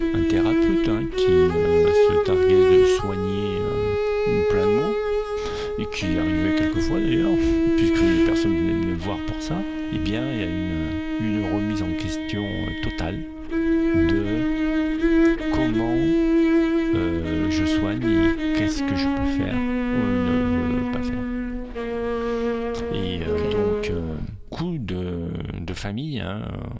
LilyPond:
\new Staff \with { instrumentName = "viola" } { \time 4/4 \tempo 4 = 80 e'4. fis'8 gis'4 fis'4 | gis'1 | dis'4 e'2. | dis'1~ |
dis'2 e'4 dis'4 | e'8 dis'8 e'2 dis'4 | e'8 dis'8 cis'4 b2~ | b4 ais2 gis4 | }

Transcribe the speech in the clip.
thérapeute hein, qui euh, se targuait de soigner plein de maux, et qui arrivait quelquefois d'ailleurs, puisque les personnes venaient me voir pour ça, eh bien, il y a une, remise en question totale de comment je soigne et qu'est-ce que je peux faire ou ne pas faire. Et euh, donc, euh, beaucoup de, de familles, hein,